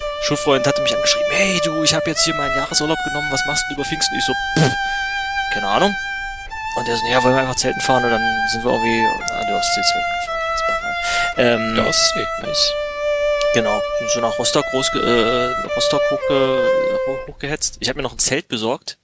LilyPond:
\new Staff \with { instrumentName = "violin" } { \time 4/4 \tempo 4 = 111 d''1 | e''4 fis''2 g''4~ | g''1 | a''2 g''2 |
a''4 f''2 e''4 | f''4 e''2 d''4~ | d''2. e''4~ | e''4 d''4 c''2 | }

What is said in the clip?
Schulfreund hatte mich angeschrieben, hey du, ich habe jetzt hier meinen Jahresurlaub genommen, was machst du über Pfingsten? Ich so, pff, keine Ahnung. Und er so, ja, wollen wir einfach zelten fahren und dann sind wir irgendwie an der Ostsee zelten gefahren, ganz banal. Ähm, Der Ostsee, nice. Genau, sind so nach Rostock, groß, äh, Rostock hochge, hochgehetzt. Ich habe mir noch ein Zelt besorgt.